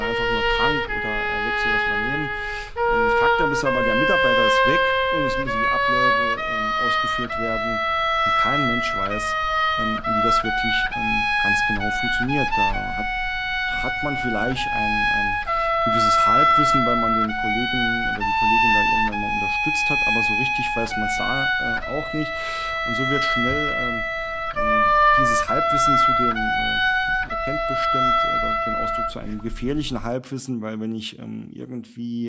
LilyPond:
\new Staff \with { instrumentName = "oboe" } { \time 4/4 \tempo 4 = 66 ais'4 gis'2 ais'4 | c''2 cis''4 dis''4 | e''2 dis''4 e''8 fis''8 | gis''4 fis''8 gis''16 a''16 fis''2 |
gis''4 e''2 fis''4 | a''4 gis''2 fis''4 | e''2. d''4 | e''4 fis''4 e''2 | }